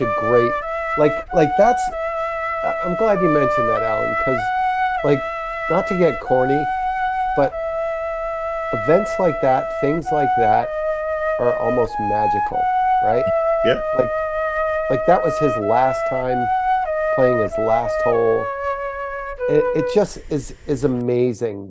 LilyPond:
\new Staff \with { instrumentName = "flute" } { \time 4/4 \tempo 4 = 96 d''4 e''4 fis''4 e''4~ | e''4 d''4 e''4 fis''4 | e''2 fis''2 | e''1 |
fis''4 dis''2 gis''4 | fis''4 e''4 dis''2~ | dis''4 e''4 fis''4 dis''4 | e''8 dis''8 cis''2 b'4 | }